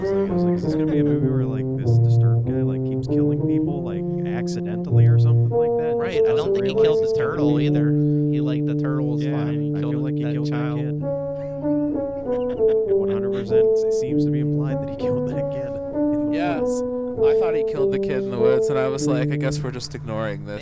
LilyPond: \new Staff \with { instrumentName = "tuba" } { \time 4/4 \tempo 4 = 98 g8 f8 dis8 d8 c4 ais,4 | c4 d8 dis8 f2 | ais,4 ais4 a8 g8 a4 | d1~ |
d2 cis'4 d'8 cis'8 | b8 a8 g4 a4 d4 | cis'8 b8 cis'4 d'4 b4 | a4 g4 a4 d4 | }